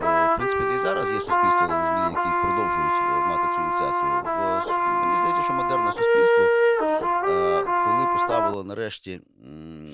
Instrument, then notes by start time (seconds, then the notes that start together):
trombone
0.01 E4
0.39 G4
1.29 F4
1.69 E4
2.15 F4
4.24 E4
4.68 F4
5.97 A#4
6.80 D#4
7.01 F4
7.22 G4
7.66 F4
8.29 E4